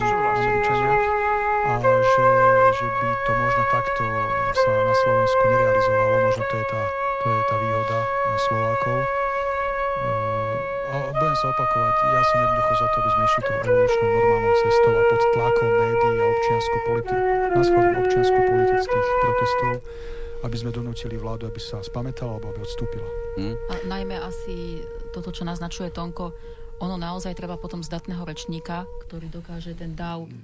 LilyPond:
\new Staff \with { instrumentName = "flute" } { \time 4/4 \tempo 4 = 66 gis'2 c''4 cis''4~ | cis''4 c''2 cis''4~ | cis''1~ | cis''16 dis''2~ dis''8 cis''16 b'16 ais'8.~ |
ais'2~ ais'8. fis'8 f'8 fis'16~ | fis'8. b'4 ais'2~ ais'16~ | ais'1~ | ais'1 | }